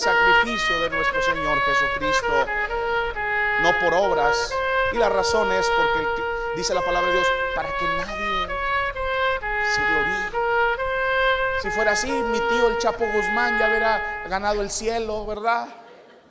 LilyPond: \new Staff \with { instrumentName = "oboe" } { \time 4/4 \tempo 4 = 134 ais'4 dis''4 cis''8 c''8 cis''4~ | cis''8 c''8 ais'8 gis'8 ais'4 gis'4~ | gis'4 ais'4 c''4 ais'4~ | ais'2. c''4~ |
c''4 cis''4 dis''4 cis''4 | c''4 gis'2 ais'4 | c''2 gis'4 ais'4~ | ais'4 gis'2. | }